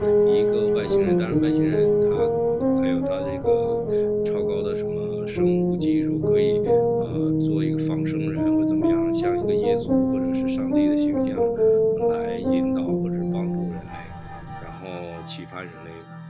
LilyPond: \new Staff \with { instrumentName = "tuba" } { \time 4/4 \tempo 4 = 140 gis2 g8 f8 dis4 | gis4 ais4 c'4 cis'4 | ais4 gis2.~ | gis8 f4 dis4 gis4 ais8~ |
ais8 dis2. dis'8~ | dis'8 e'4 f'8 gis8 ais8 c'4~ | c'4 d'4 c'8 ais8 a4 | ais4 c'4 f2 | }